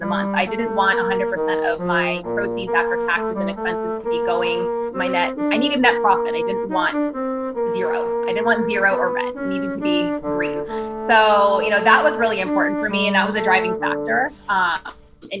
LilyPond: \new Staff \with { instrumentName = "bassoon" } { \time 4/4 \tempo 4 = 135 g4 a4 ais4 dis4 | f4 ais,4 ais4 a8 g8 | a4 ais2 c'4 | d'4 ais2 dis'8 d'8 |
c'4 ais2. | b4 cis'4 d'4 d4 | a1 | d'4 g4 a4 d4 | }